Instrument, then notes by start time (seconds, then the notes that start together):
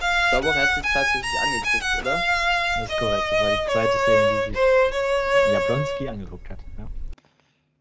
violin
0.00 F5
0.42 F#5
0.83 G#5
1.22 A#5
1.64 G#5
1.81 F#5
2.04 F5
2.89 D#5
3.68 C#5
4.54 C5
4.91 C#5